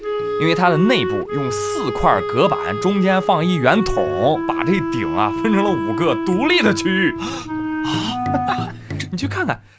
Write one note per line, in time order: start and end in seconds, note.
0.00 0.62 G#4
0.62 1.23 F#4
1.25 3.69 G#4
3.69 4.30 F#4
4.31 7.40 E4
7.45 8.05 D#4
8.05 8.67 B3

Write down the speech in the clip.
因为它的内部用四块隔板，中间放一圆筒，把这鼎啊分成了五个独立的区域。啊，你去看看，